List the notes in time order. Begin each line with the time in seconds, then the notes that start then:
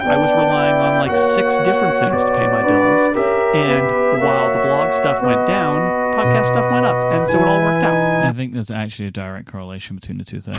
0.00 B3 D4 G5
0.06 D5
0.56 E4
1.05 A#3 F#4 C#5 F#5
2.11 B3 D5
2.62 D4 B4
3.13 C#4 G4 A#4 E5
3.66 B3 B4
4.17 A#3 F#4 C#5
5.19 B3 B4 D#5
6.23 B2
7.27 E3 E4 G#5
7.81 D#4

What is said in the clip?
I was relying on like six different things to pay my bills. And while the blog stuff went down, podcast stuff went up. And so it all worked out. I think there's actually a direct correlation between the two things.